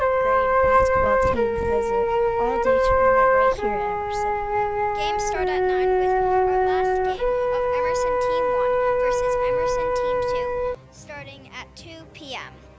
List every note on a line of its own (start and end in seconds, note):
0.00 1.34 C5
1.35 2.64 A#4
2.64 3.54 C5
3.57 5.34 G#4
5.34 7.14 F#4
7.18 10.75 B4